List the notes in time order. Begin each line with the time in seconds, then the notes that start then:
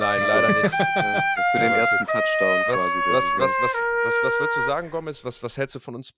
0.00 D5
0.71 G5
1.36 F5
2.07 D#5
2.72 C#5
3.40 C5
3.73 A#4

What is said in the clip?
Nein, leider nicht. okay. Für den ersten. Touchdown was, quasi. Was, was, was, was, was würdest du sagen, Gomez? Was, was hältst du von uns?